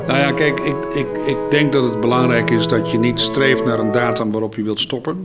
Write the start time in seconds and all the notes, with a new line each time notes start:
0.00 E3 E4 G#4 C#5
0.53 F#3
1.04 G#3 D#4 B4
2.11 E3 E4
3.16 A3 A4 C#5
3.68 F#4 D#5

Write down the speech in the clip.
Nou ja, kijk, ik, ik, ik denk dat het belangrijk is dat je niet streeft naar een datum waarop je wilt stoppen.